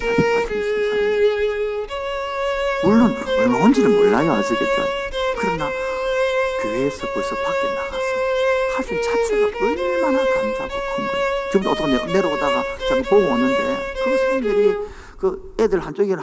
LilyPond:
\new Staff \with { instrumentName = "violin" } { \time 4/4 \tempo 4 = 129 ais'4 gis'2. | cis''2. c''8 ais'8 | gis'4 cis''2 c''8 ais'8 | c''2. cis''4~ |
cis''4 c''2 ais'4 | gis'8 ais'8 c''2 cis''4~ | cis''4 dis''4 cis''4. c''8 | cis''2 c''4 gis'4 | }